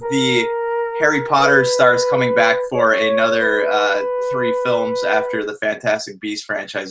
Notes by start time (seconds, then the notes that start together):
0.01 A#4
1.38 B4
2.72 C#5
3.39 B4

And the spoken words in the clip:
the Harry Potter stars coming back for another uh, three films after the Fantastic Beasts franchise